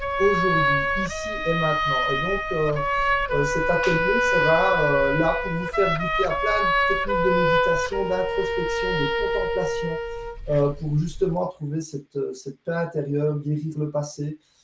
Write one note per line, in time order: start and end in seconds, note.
0.00 1.09 C#5
1.09 2.72 D#5
2.75 3.29 C#5
3.29 5.72 B4
5.72 5.99 E5
5.99 6.26 D#5
6.29 7.07 C#5
7.07 7.89 B4
7.91 10.36 A#4